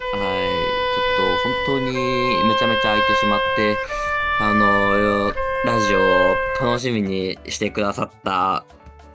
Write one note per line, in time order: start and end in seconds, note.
0.00 1.93 B4
1.94 3.87 C5
3.88 5.33 D5
5.35 6.79 C5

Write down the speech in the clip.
はい。ちょっと本当にめちゃめちゃ空いてしまって、あのーラジオを楽しみにしてくださった